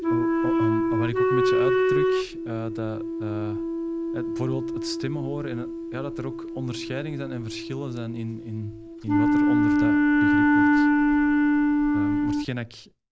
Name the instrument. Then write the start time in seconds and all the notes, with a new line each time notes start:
clarinet
0.00 E4
1.12 F#4
2.23 E4
9.06 D4